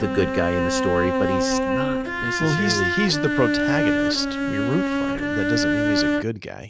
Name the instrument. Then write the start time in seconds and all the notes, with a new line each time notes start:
cello
0.00 C4
2.05 F4
3.11 D4
4.14 C#4
5.19 D4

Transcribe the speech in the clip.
the good guy in the story, but he's not necessarily Well, he's he's the protagonist. We root for him. That doesn't mean he's a good guy.